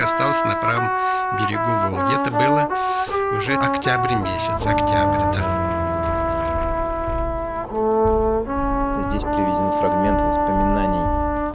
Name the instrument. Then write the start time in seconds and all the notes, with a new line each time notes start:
trombone
0.00 E4
0.75 F#4
1.52 E4
1.94 C#4
2.32 D4
2.69 F#4
3.09 G4
3.47 C#4
3.84 F#4
4.22 E4
4.63 D4
5.37 E4
7.70 A3
8.45 C#4
9.24 D4